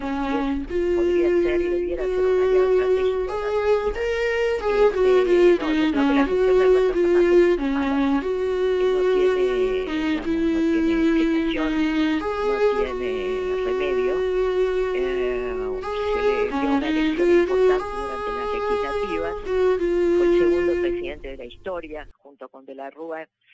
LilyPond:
\new Staff \with { instrumentName = "viola" } { \time 4/4 \tempo 4 = 91 cis'4 f'2 fis'4~ | fis'4 gis'4 ais'4 gis'8 fis'8 | f'8 dis'8 cis'8 fis'4 f'4 cis'8~ | cis'8 fis'2~ fis'8 dis'8 e'8~ |
e'4. dis'4 gis'4 fis'8~ | fis'1 | gis'4 cis'8 dis'8 f'8 fis'8 gis'4~ | gis'4. fis'8 f'2 | }